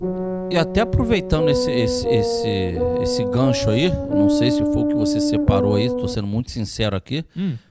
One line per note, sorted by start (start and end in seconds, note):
0.00 1.36 F#3
1.36 2.03 B3
2.03 2.71 A#3
2.75 3.41 B3
3.41 4.09 C#4
4.10 5.46 D4
5.46 6.15 B3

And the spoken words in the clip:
E até aproveitando esse, esse, esse, esse gancho aí, não sei se foi o que você separou aí, estou sendo muito sincero aqui, Hum.